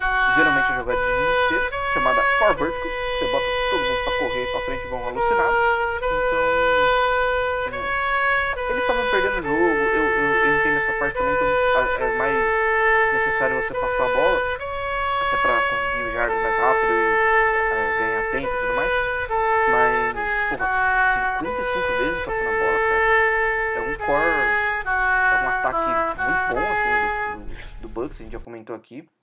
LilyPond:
\new Staff \with { instrumentName = "oboe" } { \time 4/4 \tempo 4 = 70 fis'4 b'4 cis''4 b'4~ | b'2 ais'4 b'4~ | b'4 cis''4 b'4 a'4~ | a'4 b'4 a'2 |
b'4 cis''2 a'4~ | a'4. b'4 a'4 gis'8 | fis'4 b'4 a'2 | gis'4 fis'4 e'8 fis'8 gis'4 | }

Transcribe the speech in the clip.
geralmente é jogada de desespero, chamada Four Verticals, que você bota todo mundo para correr para frente igual um alucinado. Então, é, eles estavam perdendo o jogo, eu, eu, eu, entendo essa parte também, então é mais necessário você passar a bola, até para conseguir os jardas mais rápido e é, ganhar tempo e tudo mais. Mas, porra, 55 vezes passando a bola, cara, é um core, é um ataque muito bom, assim, do, do, do Bucks, a gente já comentou aqui,